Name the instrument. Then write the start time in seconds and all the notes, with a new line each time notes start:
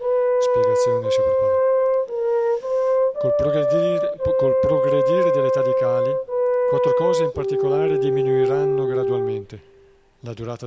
horn
0.00 B4
1.02 C5
2.08 A#4
2.61 C5
3.14 D5
4.19 C5
6.27 B4
7.34 G4